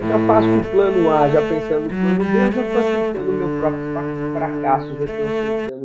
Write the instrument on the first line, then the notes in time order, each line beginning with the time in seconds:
cello
0.01 A2
0.63 A3
1.90 F#3
2.20 G3
2.51 A3
3.17 D3
5.07 A3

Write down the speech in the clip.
eu já faço o plano A, já pensando no plano B, eu já estou aceitando o meu próprio fracasso, já estou aceitando